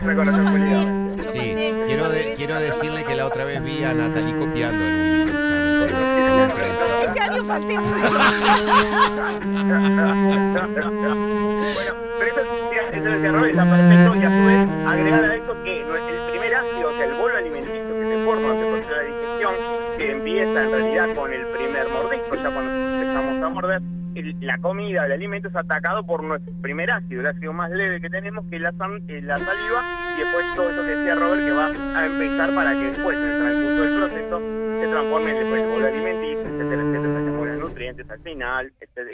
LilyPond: \new Staff \with { instrumentName = "cello" } { \time 4/4 \tempo 4 = 51 g4 a4 ais4 dis4 | dis'8 d'8 c'8 ais8 gis2 | g4 gis4 ais4 dis8 f8 | g8 dis8 ais2 a4 |
ais4 a4 ais4 c'4 | f1~ | f4 f'4 d'4 cis'4 | d'4 a2 d4 | }